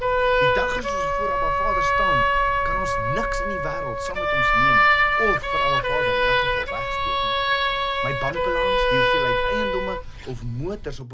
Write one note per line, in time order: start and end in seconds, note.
0.00 0.83 B4
0.83 4.14 C#5
4.14 5.39 D5
5.42 5.83 C#5
5.83 6.66 B4
6.66 8.33 C#5
8.34 10.01 B4